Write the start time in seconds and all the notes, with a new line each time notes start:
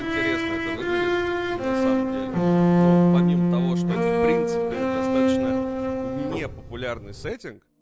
0.00 E4
0.79 F4
1.58 C4
2.34 F3
3.94 A#3
4.73 C4